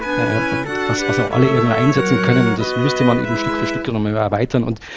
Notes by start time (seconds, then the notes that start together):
0.00 B3 D4 B4 G#5
0.31 C#4 E4
0.65 D4 F#4 A4 F#5
0.97 G4 B4
1.28 A3 A4 C#5 E5
1.94 F#3 A#4 F#5
2.58 B3 F#4 B4 D#5
3.23 G#3 E4 E5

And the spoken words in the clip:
äh, was, was auch alle irgendwo einsetzen können. Das müsste man eben Stück für Stück nochmal erweitern. Und